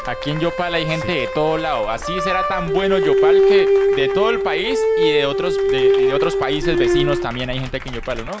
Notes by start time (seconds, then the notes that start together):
0.00 C5
2.01 D5
2.66 G4
4.63 A4
5.29 G4
6.61 F4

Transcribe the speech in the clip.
Aquí en Yopal hay gente Sí. de todo lado. Así será tan bueno Yopal que de todo el país y de otros, de, y de otros países vecinos también hay gente aquí en Yopal, ¿no?